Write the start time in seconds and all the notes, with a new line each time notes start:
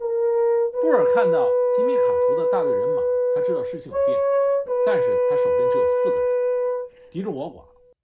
0.00 A#4
0.73 B4
3.91 C#5
4.66 B4